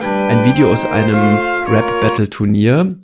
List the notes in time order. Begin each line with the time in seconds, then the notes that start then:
0.00 G3 D4 B4 G5
0.53 C4 D#4 C5
0.85 A#3
1.09 A3 F4 F5
1.64 A#3 A#4 C#5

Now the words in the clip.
Ein Video aus einem Rap-Battle-Turnier.